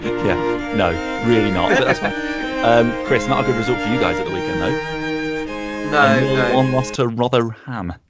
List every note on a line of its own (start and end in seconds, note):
0.00 0.60 A#2
0.00 0.88 D4
0.00 0.61 F4
0.00 0.58 A#4
0.58 0.91 A#3
0.58 2.43 A#4
0.58 1.79 F5
0.88 1.22 C4
0.88 1.18 D#4
1.22 1.52 D4
1.22 1.53 F4
1.53 1.82 A#3
1.53 1.82 D4
1.82 2.10 D#4
1.82 3.63 D#4
1.82 3.04 G5
2.10 2.41 D4
2.42 2.72 C4
2.42 3.66 C5
2.74 3.04 A#3
3.04 3.63 G#3
3.04 4.25 F5
3.63 4.24 A#3
3.63 4.24 D4
3.63 5.46 A#4
4.25 5.47 D#3
4.25 6.96 D#4
4.25 5.46 G5
5.46 6.96 G#3
5.46 6.96 C5
5.46 6.96 G#5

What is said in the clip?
yeah, no, really not. But that's fine. Um, Chris, not a good result for you guys at the weekend, though. No, no. one loss to Rotherham.